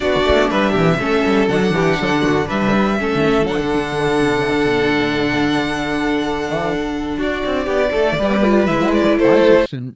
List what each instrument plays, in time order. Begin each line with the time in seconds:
0.00 cello B3, viola D4, violin F#4 D5
0.24 cello A3
0.50 cello G3, violin B4 E5
0.70 cello E3, violin G4
0.98 cello A3, viola C#4, violin A4
1.25 cello G3
1.48 cello F#3, viola D4, violin F#5
1.74 cello E3, violin G4
1.99 cello D3, violin A4
2.21 violin F#4
2.46 cello G3, violin B4 E5
2.98 cello A3, viola C#4, violin A4
3.46 cello D3, viola D4, violin F#5
7.17 cello D4, violin F#4 D5
7.45 cello C4
7.65 cello B3, violin G4
7.91 cello A3, violin A4
8.18 cello G3, viola G4, violin B4
8.43 viola F4
8.66 cello G#3, viola E4, violin E5
8.93 violin D5
9.17 cello A3, violin A4 C5